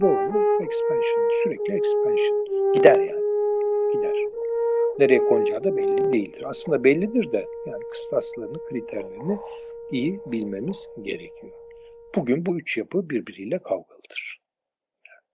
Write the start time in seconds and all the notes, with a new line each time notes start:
0.00 G4
0.30 G#4
0.62 A#4
1.55 G#4
2.47 G4
3.07 G#4
4.32 A#4
4.94 G#4
5.59 G4
6.18 A#4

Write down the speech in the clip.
Doğru. Expansion. Sürekli expansion. Gider yani. Gider. Nereye konacağı da belli değildir. Aslında bellidir de yani kıstaslarını, kriterlerini iyi bilmemiz gerekiyor. Bugün bu üç yapı birbiriyle kavgalıdır.